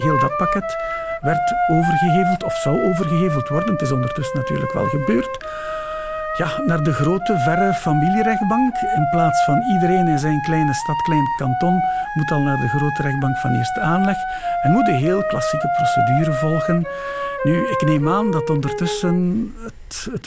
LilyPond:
\new Staff \with { instrumentName = "flute" } { \time 4/4 \tempo 4 = 100 c''8 d''8 e''4 f''4 g''8 f''8 | e''4 d''2 c''4~ | c''4 dis''2. | f''4 fis''4 gis''8 fis''8 f''4 |
fis''4 gis''4 ais''4 fis''4 | gis''2 fis''2 | f''4 dis''4 f''4 dis''4 | cis''4 c''4 ais'4 gis'4 | }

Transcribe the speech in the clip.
heel dat pakket, werd overgeheveld of zou overgeheveld worden. Het is ondertussen natuurlijk wel gebeurd ja, naar de grote, verre familierechtbank. In plaats van iedereen in zijn kleine stad, klein kanton, moet al naar de grote rechtbank van eerste aanleg en moet een heel klassieke procedure volgen. Nu, ik neem aan dat ondertussen het, het